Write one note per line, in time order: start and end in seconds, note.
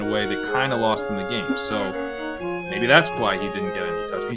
0.00 0.45 D#4
0.00 0.47 F#4
0.00 0.48 A#4
0.00 0.96 F#5
0.45 0.93 G#3
0.45 1.89 G#4
0.45 0.96 C5
0.95 1.68 C#4
0.95 2.64 C#5
0.95 1.91 F5
1.68 1.91 C4
1.89 2.39 A#3
1.89 2.13 C#4
1.89 2.39 F#5
2.15 2.39 D#4
2.39 3.11 F3
2.39 2.63 F4
2.39 3.36 G#5
2.64 2.88 F#4
2.64 2.87 C5
2.87 4.09 G#4
2.87 3.60 C#5
3.14 3.38 F#3
3.37 4.33 G#3
3.37 4.33 D#5
3.62 4.09 C5
4.09 4.33 F#4
4.09 4.33 A#4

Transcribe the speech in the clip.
a way that kind of lost them the game. So maybe that's why he didn't get any touch. He